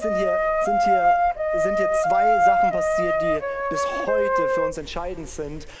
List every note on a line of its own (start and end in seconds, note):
0.00 0.65 D#5
0.65 1.33 F5
1.35 2.03 D#5
2.03 2.70 F5
2.70 3.38 D#5
3.40 4.06 C#5
4.06 4.74 C5